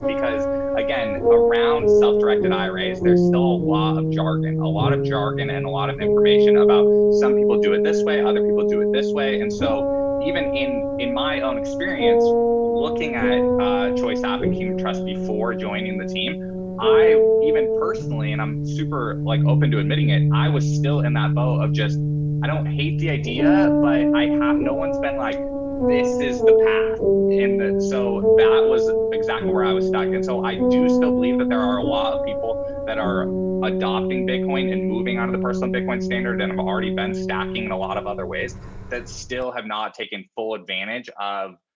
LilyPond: \new Staff \with { instrumentName = "tuba" } { \time 4/4 \tempo 4 = 50 cis'4 ais8 gis8 fis8 f8 dis4 | cis4 gis2. | cis'2 ais4 b4 | fis2 a4 d4~ |
d2.~ d8 d'8~ | d'8 cis'4 b8 a8 g4 a8~ | a8 fis4 b4 cis'4 fis8~ | fis1 | }